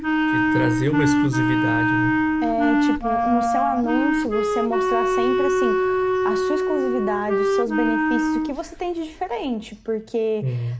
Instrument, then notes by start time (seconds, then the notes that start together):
clarinet
0.00 D#4
0.89 D4
1.29 D#4
2.55 D4
2.99 A#3
3.83 D#4
4.27 G#4
4.68 F#4
7.26 G4
7.66 D#4